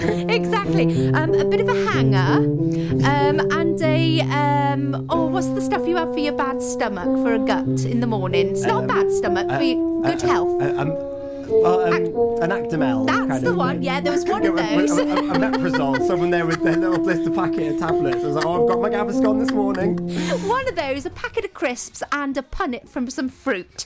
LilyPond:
\new Staff \with { instrumentName = "tuba" } { \time 4/4 \tempo 4 = 94 f4 e8 c8 g4 c8 d8 | e8 c8 g4 c2 | c'4 b2 c'4 | c4 g4 g'8 f'8 e'4 |
f'4 cis'4 a4 ais4 | c'4 f4 f'8 e'8 d'4 | c'4 f'4 e'2 | f'4 ais4 c'4 f4 | }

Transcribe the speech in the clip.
exactly. Um, a bit of a hanger. Um, and a um, oh, what's the stuff you have for your bad stomach for a gut in the morning? It's not Um, bad stomach uh, for your uh, good uh, health. uh, um, well, um, an Actimel. That's kind the of one, thing. yeah, there was one of those. A, a, a Meprazole. Someone there with their little blister packet of tablets. I was like, oh, I've got my Gaviscon this morning. One of those, a packet of crisps, and a punnet from some fruit.